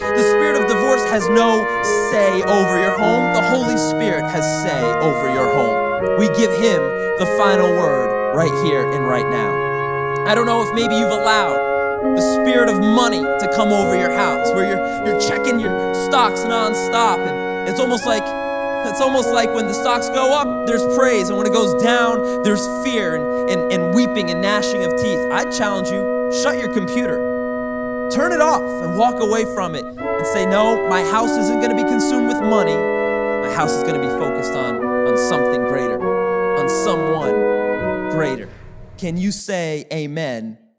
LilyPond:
<<
  \new Staff \with { instrumentName = "trumpet" } { \time 4/4 \tempo 4 = 50 dis''4 d''4 dis''8 f''8 fis''4 | f''4 dis''2 cis''4~ | cis''4 f''4 dis''4 f''4~ | f''4 fis''2 gis''4 |
fis''4 dis''2.~ | dis''1~ | dis''4 e''4 fis''4 e''4 | fis''8 e''8 d''4 cis''4 b'4 | }
  \new Staff \with { instrumentName = "horn" } { \time 4/4 b'4 ais'2~ ais'8 dis''8~ | dis''8 cis''4 c''16 ais'16 c''4 gis'4~ | gis'4 cis''4 dis''4 cis''4~ | cis''8 b'8 ais'2 cis''4~ |
cis''4 b'2.~ | b'1~ | b'4 a'8 g'8 fis'4 b'4 | fis'2~ fis'8 e'8 dis'4 | }
  \new Staff \with { instrumentName = "trombone" } { \time 4/4 gis'8 fis'8 f'4 fis'8 d'8 dis'4 | f'4 ais'4 gis'8 fis'8 f'4~ | f'4 gis'2. | cis'2. e'4 |
cis'4 fis'2.~ | fis'1~ | fis'4 e'4 d'2 | cis'4 b4 ais4 b8 dis'8 | }
  \new Staff \with { instrumentName = "tuba" } { \time 4/4 gis4 ais8 gis8 fis8 f8 dis4 | ais8 gis8 fis4 gis4 cis4~ | cis4 cis'4 c'4 cis'8 b8 | ais8 gis8 fis2 cis'4 |
ais4 b2.~ | b1~ | b4 cis'4 d'4 gis4 | ais4 b4 fis4 gis8 fis8 | }
>>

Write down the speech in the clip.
The spirit of divorce has no say over your home. The Holy Spirit has say over your home. We give him the final word right here and right now. I don't know if maybe you've allowed the spirit of money to come over your house where you're, you're checking your stocks nonstop and it's almost like it's almost like when the stocks go up, there's praise. And when it goes down, there's fear and, and, and weeping and gnashing of teeth. I'd challenge you, shut your computer. Turn it off and walk away from it and say, no, my house isn't going to be consumed with money. My house is going to be focused on, on something greater, on someone greater. Can you say amen